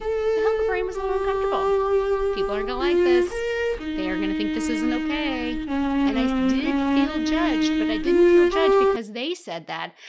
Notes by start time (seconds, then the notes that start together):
0.00 A4
0.94 G4
2.80 F4
3.30 A#4
3.79 D#4
5.67 C#4
6.13 C4
6.64 C#4
7.08 D#4
8.05 F4
8.51 G4